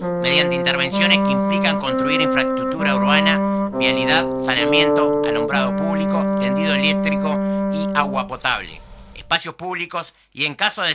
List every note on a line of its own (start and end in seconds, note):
0.00 0.90 F3
0.90 1.83 G3
1.84 2.76 C4
2.77 3.70 G3
3.70 4.56 C3
4.56 5.48 D3
5.50 8.27 G3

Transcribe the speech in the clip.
mediante intervenciones que implican construir infraestructura urbana, vialidad, saneamiento, alumbrado público, tendido eléctrico y agua potable, espacios públicos y, en caso de